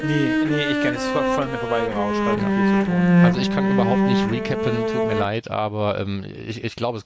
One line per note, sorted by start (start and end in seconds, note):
0.00 0.48 D#4
0.48 0.94 D4
0.94 1.42 C4
1.42 1.90 A#3
1.93 2.38 G#3
2.38 2.86 G3
2.86 3.34 F3
3.34 4.29 G3
4.29 5.25 A3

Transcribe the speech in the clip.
Nee, nee, ich kann jetzt voll an mir vorbeigerauscht, gerade ja. so viel zu tun. Also ich kann überhaupt nicht recappen, tut mir leid, aber ähm, ich, ich glaube, es